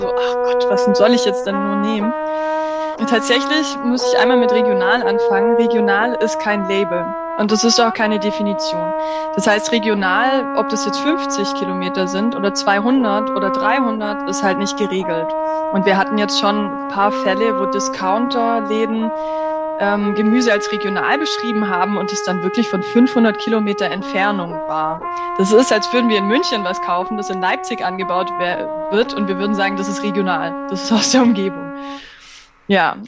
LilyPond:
\new Staff \with { instrumentName = "trombone" } { \time 4/4 \tempo 4 = 60 b4. cis'8 dis'4 cis'4 | b4 ais4 dis'8 e'4 fis'8 | dis'2 cis'2~ | cis'4 c'4 cis'4 dis'4 |
cis'4 c'4 cis'4 dis'4 | gis'1 | cis'8 dis'8 f'2 fis'4 | f'8 dis'8 cis'2. | }